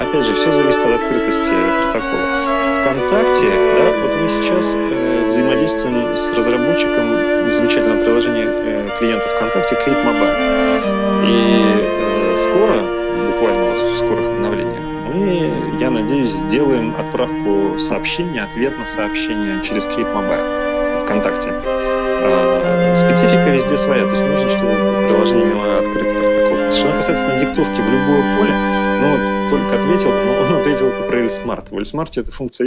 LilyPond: <<
  \new Staff \with { instrumentName = "violin" } { \time 4/4 \tempo 4 = 61 d''4 e''4 fis''8 e''8 d''4~ | d''4 cis''4 d''2~ | d''4 f''2 dis''4~ | dis''4 d''2 g''4~ |
g''1~ | g''2 dis''4 f''4 | d''2 c''4 f''4 | g''2 d''2 | }
  \new Staff \with { instrumentName = "violin" } { \time 4/4 a'4. b'8 cis''4 b'4~ | b'4 a'2.~ | a'4 d''2. | c''4 ais'2.~ |
ais'1 | d''2 c''2~ | c''4 b'4 c''2 | b'1 | }
  \new Staff \with { instrumentName = "viola" } { \time 4/4 fis'4 e'4 cis'4 fis'4 | e'2 f'2~ | f'4 ais'4 d'8 c'8 ais4 | f'2. dis'4~ |
dis'1 | d'2 g'4 gis'4 | g'4. f'8 dis'4 d'8 c'8 | d'2 g'2 | }
  \new Staff \with { instrumentName = "cello" } { \time 4/4 d'4 cis'4 ais4 b8 a8 | gis4 a4 d'2~ | d'4 ais4. a8 g4 | a4 ais4 ais,4 dis4~ |
dis2. dis'4 | b2 c'4 f4 | g2 gis2 | g1 | }
>>